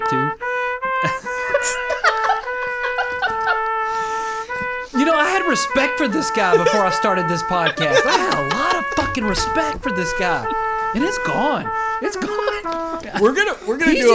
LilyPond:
\new Staff \with { instrumentName = "trumpet" } { \time 4/4 \tempo 4 = 147 a'4 b'4 c''4 b'4~ | b'4 a'4 b'2 | a'2. b'4 | a'8 d''8 cis''4 b'4 a'4~ |
a'2. d''4 | cis''2~ cis''8 b'8 a'4 | b'4. a'4. b'4~ | b'8 a'4 gis'16 fis'16 gis'4 e'4 | }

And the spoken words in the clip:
to. You know, I had respect for this guy before I started this podcast. I had a lot of fucking respect for this guy, and it's gone. It's gone. We're gonna we're gonna He's do